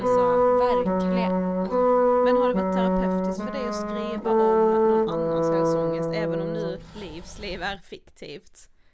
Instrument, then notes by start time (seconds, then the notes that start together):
bassoon
0.00 B3
0.84 F#3
1.68 B3
2.53 F#3
3.36 G#3
4.23 A3
5.06 E3